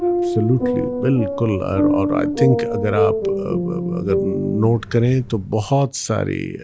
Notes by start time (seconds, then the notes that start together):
0.00 F4
0.60 B3
1.15 C#4
1.75 D4
2.36 A#3
2.93 A3
3.21 G3
3.49 F3
4.08 G3